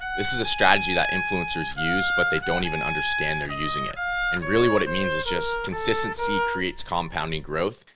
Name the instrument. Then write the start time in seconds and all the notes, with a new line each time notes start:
oboe
0.00 F#5
0.43 G#5
1.76 F5
2.41 F#5
2.64 G#5
3.49 D#5
3.95 F5
4.41 C#5
4.85 C5
5.25 A#4
5.71 A4
6.17 A#4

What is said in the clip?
this is a strategy that influencers use, but they don't even understand they're using it. And really, what it means is just consistency creates compounding growth,